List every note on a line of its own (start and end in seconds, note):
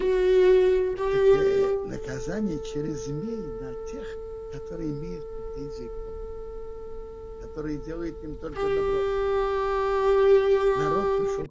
0.00 0.94 F#4
0.97 1.89 G4
1.89 8.55 A4
8.55 11.41 G4